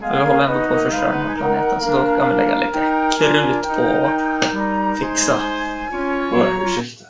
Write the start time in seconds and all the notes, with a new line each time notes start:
0.00 G#3 B3 G#4 F5
0.22 A#3 C#4
0.44 B3 D#4 F#4 D#5
0.70 A#3
0.91 G#3 B4 F5
1.11 F#5
1.26 G#5
1.36 D#3 A#4 F#5
1.79 A#3 D4 F5
2.72 D#4 G5
3.16 D4 F4 G#5
3.62 D#4 G5
4.52 G3 A#5
4.98 G#3 C5 G#5
5.89 C#4 F4 C#5
6.35 F#3 F#4 A#5
6.61 F4